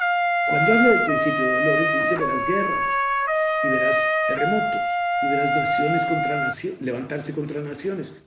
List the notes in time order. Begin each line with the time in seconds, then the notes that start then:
0.00 F5
1.08 D#5
2.19 C#5
3.27 D#5
4.36 F5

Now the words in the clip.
cuando habla del principio de dolores, dice verás guerras y verás terremotos y verás naciones contra naciones, levantarse contra naciones.